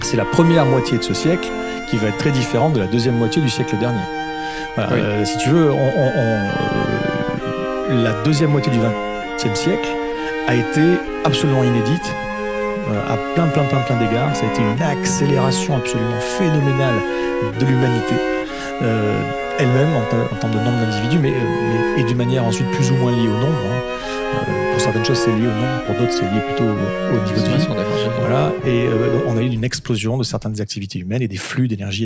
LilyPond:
<<
  \new Staff \with { instrumentName = "violin" } { \time 4/4 \tempo 4 = 65 ais'4 f''2 g''4~ | g''4. f''8 g''2 | dis''4 f''2 g''4 | gis''2 f''2 |
ais''4 gis''2 fis''4 | f''2 fis''4 gis''4 | ais''2 gis''4. fis''8 | f''4 dis''2 cis''4 | }
  \new Staff \with { instrumentName = "violin" } { \time 4/4 f'2 ais'2~ | ais'2. d''4 | g'4 c''4 ais'2 | gis'4 c''4 cis''4. b'8 |
ais'4 dis''4 cis''8 b'8 ais'8 c''8 | cis''2. b'4 | ais'4 dis''4. c''8 cis''8 dis''8~ | dis''8 cis''4. c''4 gis'4 | }
  \new Staff \with { instrumentName = "viola" } { \time 4/4 d'4 c'4 d'4 dis'4~ | dis'2. d'4 | dis'2 d'4 dis'4~ | dis'4 gis'2 cis'4 |
fis'2 f'4 fis'4 | gis'2 cis'8 dis'8 f'4 | fis'2 gis'8 fis'8 f'8 dis'8 | f'8 gis'8 ais'8 dis'8 gis'8 fis'8 f'4 | }
  \new Staff \with { instrumentName = "cello" } { \time 4/4 ais4 a4 ais4 dis4~ | dis4 dis'4. d'8 c'8 b8 | c'8 ais8 gis4 ais4 dis'8 cis'8 | c'4 gis4 cis'4 ais8 gis8 |
fis4 b4 cis'4 dis'4 | cis'4 b4 ais4 gis4 | fis4 b4 c'8 gis8 ais8 c'8 | cis'4 fis4 gis4 cis4 | }
>>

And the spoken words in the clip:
C'est la première moitié de ce siècle qui va être très différente de la deuxième moitié du siècle dernier. Voilà. Euh, si tu veux, on, on, on euh, la deuxième moitié du XXe siècle a été absolument inédite euh, à plein, plein, plein, plein d'égards. Ça a été une accélération absolument phénoménale de l'humanité. Euh, elle-même en, termes de nombre d'individus, mais, euh, mais et d'une manière ensuite plus ou moins liée au nombre. Hein. Euh, pour certaines choses, c'est lié au nombre, pour d'autres, c'est lié plutôt au, niveau de vie. Voilà. Et euh, on a eu une explosion de certaines activités humaines et des flux d'énergie